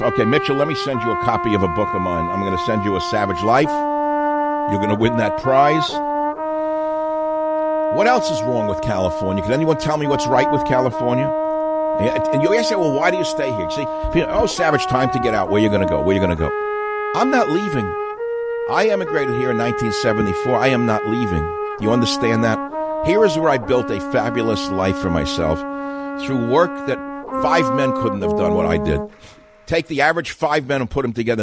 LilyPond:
\new Staff \with { instrumentName = "trombone" } { \time 4/4 \tempo 4 = 66 g'4 f'2. | d'4. dis'8 f'8 d'8 dis'4~ | dis'2. d'4 | dis'1 |
fis'4 dis'4 gis'2 | ais'4 gis'2. | cis'4 dis'4 cis'2~ | cis'2 c'4 gis4 | }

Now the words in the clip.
Okay, Mitchell, let me send you a copy of a book of mine. I'm going to send you a Savage Life. You're going to win that prize. What else is wrong with California? Can anyone tell me what's right with California? And you ask, well, why do you stay here? See, oh, Savage, time to get out. Where you going to go? Where you going to go? I'm not leaving. I emigrated here in 1974. I am not leaving. Do you understand that? Here is where I built a fabulous life for myself through work that five men couldn't have done what I did. Take the average five men and put them together.